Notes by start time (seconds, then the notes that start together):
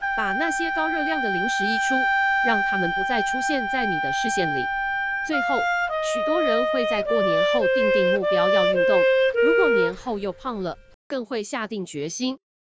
0.00 G5
5.31 F5
5.89 D#5
7.05 D5
7.60 C5
8.21 D5
8.74 C5
9.34 A#4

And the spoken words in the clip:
把那些高热量的零食移出，让他们不再出现在你的视线里。最后，许多人会在过年后定定目标要运动，如果年后又胖了，更会下定决心。